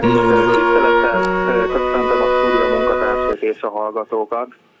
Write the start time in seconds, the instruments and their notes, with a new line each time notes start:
0.00 bassoon A#3, clarinet F4, oboe A#4, flute C#5
1.12 bassoon F#3, clarinet F#4
1.68 bassoon B3, oboe B4, flute D#5